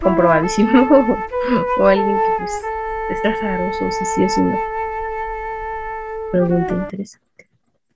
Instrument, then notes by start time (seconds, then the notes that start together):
flute
0.01 E4
0.42 A4
1.30 B4
1.95 A4
2.38 G#4
2.62 A4
6.37 G4
6.48 F#4
6.68 D4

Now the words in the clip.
comprobadísimo, o alguien que pues está zaroso, si sí o si no. Pregunta interesante.